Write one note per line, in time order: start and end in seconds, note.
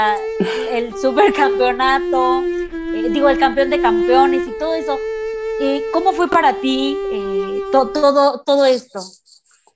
0.00 0.89 A4
0.90 1.79 G4
1.79 2.69 F4
2.71 3.57 E4
3.57 4.46 F4
4.46 6.25 A4
6.26 8.06 G4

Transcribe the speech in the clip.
el supercampeonato, eh, digo, el campeón de campeones y todo eso. ¿Cómo fue para ti todo, todo esto?